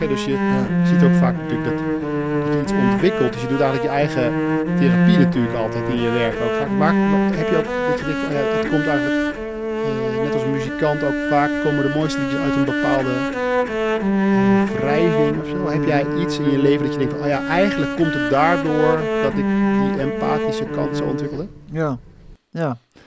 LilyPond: \new Staff \with { instrumentName = "cello" } { \time 4/4 \tempo 4 = 90 gis8 g8 f4 dis4 d4 | g8 a8 ais4 dis4 f4 | ais,4 ais8 a8 g4 a8 b8 | cis'8 a8 d'4 a2 |
d'2 cis'4 d'8 cis'8 | b8 a8 g4 a4 d4~ | d2 cis'4 d'8 cis'8 | b8 a8 g4 a4 d4 | }